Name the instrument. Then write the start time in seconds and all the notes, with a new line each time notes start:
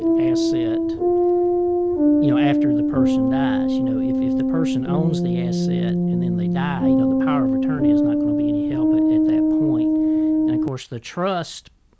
tuba
0.00 E4
0.99 F4
1.96 D4
2.94 C4
4.86 F3
6.79 C4
7.78 D4
8.72 D#4